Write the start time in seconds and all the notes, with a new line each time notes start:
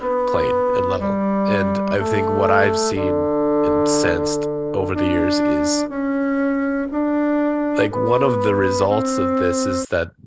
0.00 B3
0.99 G3
1.98 A3
2.94 D3
4.93 D4
5.89 C#4
6.91 D4
7.91 B3
8.88 C4